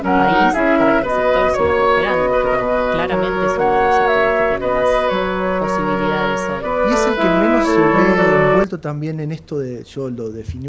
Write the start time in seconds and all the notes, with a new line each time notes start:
0.00 F#3 C#4 A#4 F#5
0.29 D#4
0.53 C#4 E4 G#4 E5
0.78 A#4
1.02 B3 F#4 B4 D#5
1.52 A#3 C#5
2.05 B3 D#5
2.32 B4
2.44 A#4
2.57 B2 B4
3.08 F#3 A#4 C#5
3.54 A#3 C#5 F#5
4.07 E5
4.59 B3 B4 D#5
5.09 F#3 C#5
5.62 A#4
6.60 B3 B4 D5
6.90 A3
7.16 G#3 E4 E5
7.64 A3 A4 C#5
7.91 G3
8.15 F#3 F#4 D5